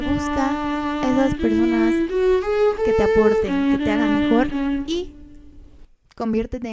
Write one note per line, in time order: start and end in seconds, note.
0.00 1.38 D4
1.39 2.08 E4
2.09 2.42 F#4
2.42 2.76 G#4
2.77 3.46 A4
3.47 3.78 C#4
3.78 4.47 D4
4.50 4.85 C#4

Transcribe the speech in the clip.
busca esas personas que te aporten, que te hagan mejor y conviértete